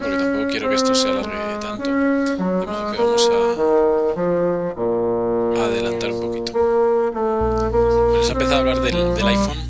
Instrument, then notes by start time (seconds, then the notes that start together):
bassoon
0.00 C#4
0.62 C4
1.20 G#3
1.78 C#4
2.38 F#3
2.65 G#3
2.96 A#3
3.55 D#3
4.14 F3
4.75 A#2
6.52 A#3
7.13 A3
7.71 A#3
8.33 C4
8.91 F3
9.19 G3